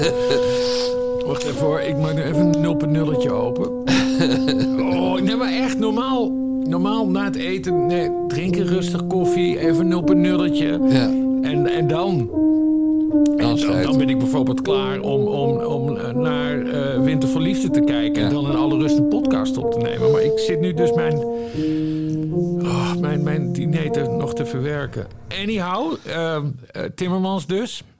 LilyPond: \new Staff \with { instrumentName = "tuba" } { \time 4/4 \tempo 4 = 78 b2 cis'4 d'4 | b4 c'2.~ | c'2 f'4 f4 | f'8 e'8 d'4 c'4 f'4 |
dis'4 d'4 c'4 g8 gis8 | ais4 b4 c'4 d'4 | dis'8 d'8 c'8 ais8 a4 ais4 | dis4 f2 ais4 | }